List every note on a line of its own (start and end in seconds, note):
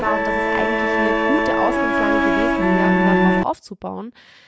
0.00 1.71 A3
0.00 3.43 E4
0.00 3.43 C#5
0.00 1.72 A5
1.72 2.59 C#4
1.72 2.57 G#5
2.59 3.43 F#3
2.59 3.43 A5